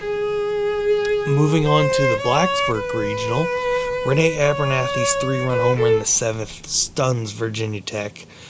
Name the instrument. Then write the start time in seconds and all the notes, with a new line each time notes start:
violin
0.00 G#4
1.63 C5
2.18 C#5
2.73 B4
4.42 C#5
5.49 B4
5.77 A4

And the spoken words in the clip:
Moving on to the Blacksburg Regional, Renee Abernathy's three-run homer in the seventh stuns Virginia Tech